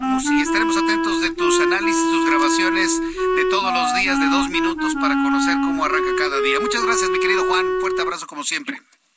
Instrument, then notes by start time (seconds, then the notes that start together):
clarinet
0.00 C4
0.23 D4
0.44 E4
1.35 F4
1.78 E4
3.14 F#4
3.60 B3
4.03 C#4
4.51 E4
4.74 D#4
4.93 C#4
5.85 F#4
6.30 G#4
6.77 F#4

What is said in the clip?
Musi. Estaremos atentos de tus análisis, tus grabaciones de todos los días de dos minutos para conocer cómo arranca cada día. Muchas gracias, mi querido Juan. Fuerte abrazo como siempre.